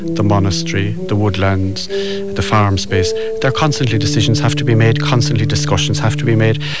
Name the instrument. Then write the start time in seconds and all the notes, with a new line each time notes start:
tuba
0.00 E3
0.96 F#3
1.88 G3
2.89 A3
3.86 D3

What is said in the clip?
the monastery, the woodlands, the farm space, there are constantly decisions have to be made, constantly discussions have to be made.